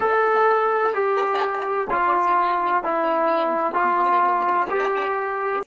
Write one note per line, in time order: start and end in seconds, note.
0.00 0.94 A4
0.94 1.87 G4
1.90 2.83 F4
2.83 3.73 E4
3.73 4.67 F4
4.69 5.63 G4